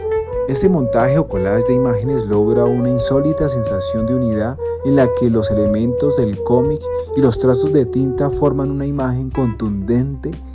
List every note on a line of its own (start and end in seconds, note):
0.00 0.25 A4
0.27 0.50 B4
0.50 0.75 G#4
0.75 1.26 C#5
1.28 2.03 B4
2.03 2.26 A4
2.26 2.76 G#4
2.76 4.53 C#5
4.57 4.79 A#4
4.79 5.29 B4
5.30 5.81 C#5
5.83 6.33 B4
6.36 6.81 A#4
6.81 7.06 B4
7.07 7.32 A4
7.33 7.81 G4
7.81 8.82 F#4